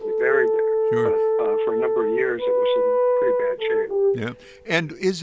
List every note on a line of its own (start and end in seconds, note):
0.00 2.37 A4
2.37 3.57 B4
3.58 3.88 A4
3.89 4.19 G4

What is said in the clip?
be buried there. Sure. But uh, for a number of years, it was in pretty bad shape. Yeah. And is